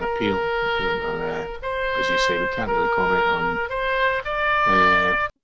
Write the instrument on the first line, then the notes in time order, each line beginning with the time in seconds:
oboe
0.00 A#4
1.62 C5
2.67 A#4
3.69 C5
4.24 D5